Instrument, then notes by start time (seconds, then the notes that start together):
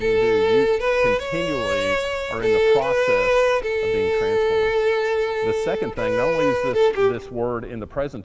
violin
0.00 A4
0.79 B4
1.19 C#5
2.42 A4
2.81 B4
3.62 A4
5.97 B4
6.73 A4
6.95 G4